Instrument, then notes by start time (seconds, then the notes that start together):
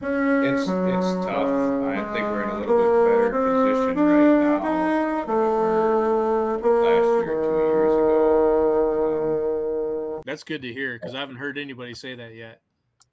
bassoon
0.01 C#4
0.66 F#3
1.30 C#3
1.95 G#3
2.66 A#3
3.31 C4
3.94 D4
4.62 D#4
5.26 A3
6.61 A#3
7.24 D#3